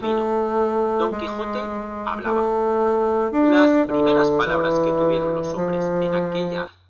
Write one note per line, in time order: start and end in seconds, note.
0.01 1.11 A3
1.11 2.22 G#3
2.24 3.31 A3
3.31 3.87 D4
3.87 4.42 D3
4.44 5.55 E3
5.55 6.66 F3